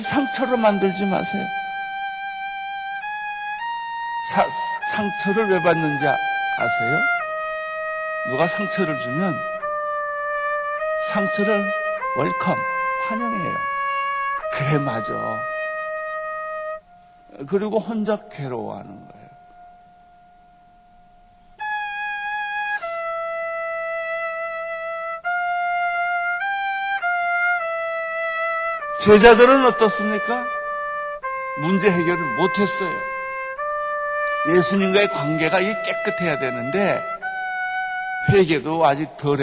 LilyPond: \new Staff \with { instrumentName = "trumpet" } { \time 4/4 \tempo 4 = 50 g''2~ g''8 gis''8 ais''4 | gis''4 g''8 f''8 dis''2 | d''4 dis''4 c''4 cis''4 | dis''2 f''2~ |
f''2 gis''4 e''4~ | e''4 f''4 g''8 f''8 e''4 | d''2 c''2 | d''4 e''2 fis''4 | }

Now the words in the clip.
상처로 만들지 마세요. 사, 상처를 왜 받는지 아세요? 누가 상처를 주면 상처를 welcome, 환영해요. 그래, 맞아. 그리고 혼자 괴로워하는 거예요. 제자들은 어떻습니까? 문제 해결을 못했어요. 예수님과의 관계가 깨끗해야 되는데 회개도 아직 덜